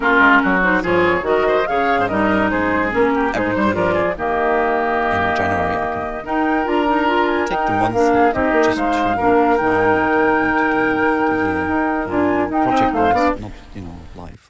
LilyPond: <<
  \new Staff \with { instrumentName = "flute" } { \time 4/4 \tempo 4 = 144 ais'4. c''8 cis''4 dis''4 | f''4 dis''4 c''4 ais'4 | c''4 d''4 dis''2~ | dis''2. g''4 |
ais''4. gis''8 g''4 f''4 | dis''4 f''2 g''4~ | g''1~ | g''4 gis''4 g''4 f''4 | }
  \new Staff \with { instrumentName = "oboe" } { \time 4/4 f'4 fis'4 gis'4 ais'8 c''8 | cis''8. c''16 ais'4 gis'4. g'8 | gis'8 c''8 ais'8 gis'8 g'2~ | g'2. ais'4~ |
ais'2.~ ais'8 gis'8 | g'4 c''4 ais'2~ | ais'1~ | ais'2~ ais'8 dis''8 c''8 d''8 | }
  \new Staff \with { instrumentName = "clarinet" } { \time 4/4 cis'4. dis'8 f'4 fis'4 | gis'4 dis'2 cis'4 | dis'4 f'4 ais2~ | ais2. dis'4 |
f'8 dis'8 f'4 dis'4 d'4 | dis'2 d'4 dis'4~ | dis'1~ | dis'4 f'4 dis'4. d'8 | }
  \new Staff \with { instrumentName = "bassoon" } { \time 4/4 ais8 gis8 fis4 f4 dis4 | cis4 g4 gis4 ais4 | gis8 g8 f4 dis2~ | dis2. dis'4 |
d'2 dis'4 ais4 | c'8 ais8 gis4 ais4 dis4~ | dis1 | dis'4 d'4 dis'8 c'8 a8 b8 | }
>>